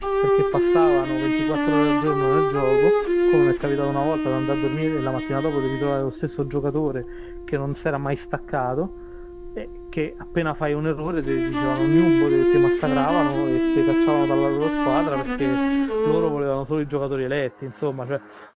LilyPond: \new Staff \with { instrumentName = "viola" } { \time 4/4 \tempo 4 = 117 g'4 f'4 dis'4 d'4 | g'4 gis'4 f'4 dis'4~ | dis'1 | f'1~ |
f'1~ | f'2 e'8 d'8 e'4 | f'4 c'8 d'8 e'2~ | e'8 d'4 cis'16 b16 cis'4 a4 | }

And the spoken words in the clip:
perché passavano 24 ore al giorno nel gioco, come mi è capitato una volta di andare a dormire e la mattina dopo di ritrovare lo stesso giocatore che non si era mai staccato eh, che appena fai un errore ti dicevano noob, ti massacravano e ti cacciavano dalla loro squadra perché loro volevano solo i giocatori eletti, insomma, cioè,